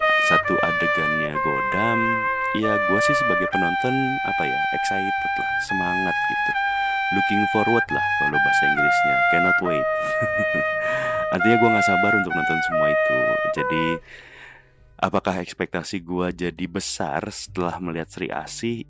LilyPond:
\new Staff \with { instrumentName = "trumpet" } { \time 4/4 \tempo 4 = 137 dis''4 d''2 c''4~ | c''2 d''2 | g''1~ | g''4 gis''2 g''4~ |
g''2 gis''4 g''4 | f''2 dis''2~ | dis''2 f''2 | fis''4 dis''2 b'4 | }